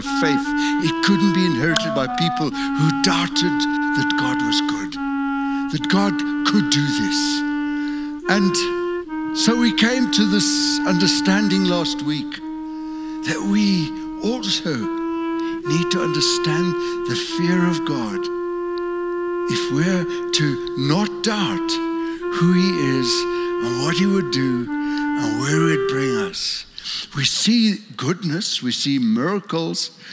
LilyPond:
\new Staff \with { instrumentName = "clarinet" } { \time 4/4 \tempo 4 = 73 cis'8 d'8 e'4 a8 b8 cis'4 | d'2 cis'4 d'4~ | d'2 f'4 dis'4 | d'2. dis'4~ |
dis'2 e'4 f'4~ | f'4 e'4 f'2~ | f'2 e'4 f'4~ | f'2 d'4 g'4 | }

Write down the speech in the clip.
faith. It couldn't be inherited by people who doubted that God was good, that God could do this. And so we came to this understanding last week that we also need to understand the fear of God if we're to not doubt who He is and what He would do and where He would bring us. We see goodness, we see miracles,